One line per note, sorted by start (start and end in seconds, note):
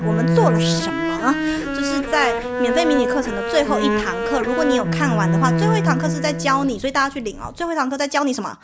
0.00 0.79 E3
0.79 1.19 E4
1.19 1.60 D#4
1.63 2.03 C#4
2.03 2.42 A#3
2.42 3.23 B3
3.27 3.65 A#3
3.65 4.03 G#3
4.03 4.44 A#3
4.44 4.84 B3
4.84 6.66 E3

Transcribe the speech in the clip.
我们做了什么？就是在免费迷你课程的最后一堂课，如果你有看完的话，最后一堂课是在教你，所以大家去领哦。最后一堂课在教你什么？